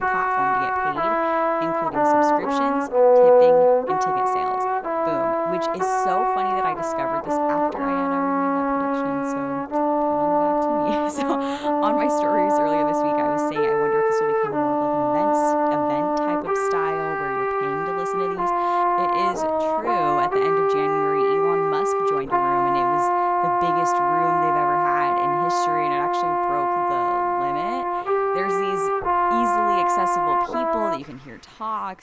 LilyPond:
\new Staff \with { instrumentName = "trombone" } { \time 4/4 \tempo 4 = 62 fis'4 e'4 d'8 cis'8 b4 | fis'4 e'4 fis'4 e'8 d'8 | cis'2 d'4. cis'8 | d'2 a'4 d'4~ |
d'4 g'2 f'4 | dis'8 f'8 g'2 f'4~ | f'1~ | f'4 g'4 f'4. e'8 | }